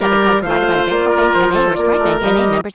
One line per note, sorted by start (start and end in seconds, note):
0.00 0.43 G3
0.00 0.43 G4
0.00 0.42 A#4
0.00 0.41 D5
0.41 0.88 A3
0.41 2.21 F4
0.41 1.09 C5
0.41 0.85 F5
0.89 1.33 A#3
0.89 1.33 D5
1.09 1.53 A#4
1.33 1.76 F3
1.33 1.74 C5
1.53 1.75 A4
1.74 1.98 A#3
1.74 2.61 A#4
1.74 2.18 D5
1.98 2.20 A3
2.21 2.61 G3
2.21 2.61 G4
2.21 2.61 D#5